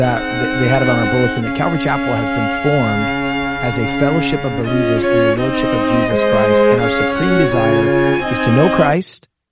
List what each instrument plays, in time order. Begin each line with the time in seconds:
0.00 cello C4, viola D#4, violin G#4 F#5
1.42 cello C#4, viola C#4, violin F5
2.86 cello C#3
4.64 cello C#4, viola F4, violin D#5
5.02 violin C#5
5.37 cello C4, viola D#4, violin D#5
6.07 cello G#3, viola G#4, violin C5
6.78 cello C#4, violin C#5 F5
7.14 viola F#4, violin F#5
7.50 cello C#3, viola F4, violin G#5
8.19 cello C4, viola D#4, violin D#5